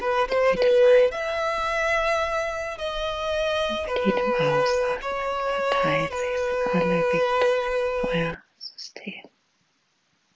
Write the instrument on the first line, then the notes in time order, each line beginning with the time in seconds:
violin
0.00 B4
0.28 C5
0.56 B4
1.11 E5
2.78 D#5
3.87 B4
5.01 C#5
6.10 B4